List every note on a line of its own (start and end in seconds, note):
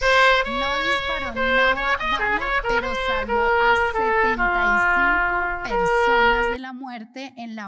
0.01 0.44 C5
0.44 1.31 C#5
1.35 1.75 C5
1.75 1.97 C#5
1.99 2.19 D#5
2.19 2.39 G#4
2.39 2.61 C#5
2.63 2.81 A#4
2.81 3.25 C5
3.28 3.93 A#4
3.93 4.37 A4
4.37 5.68 F4
5.70 6.56 A#4